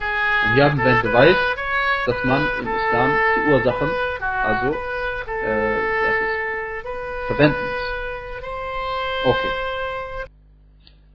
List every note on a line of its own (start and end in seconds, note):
0.00 0.76 G#4
0.77 1.03 A4
1.04 1.56 B4
1.56 2.09 C#5
2.10 2.62 B4
2.65 3.68 A4
3.68 4.20 B4
4.20 4.71 F#4
4.71 5.24 B4
5.26 6.84 A4
6.84 8.42 B4
8.42 10.26 C5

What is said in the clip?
Und hier haben wir einen Beweis, dass man im Islam die Ursachen, also äh, dass es verwenden muss. Okay.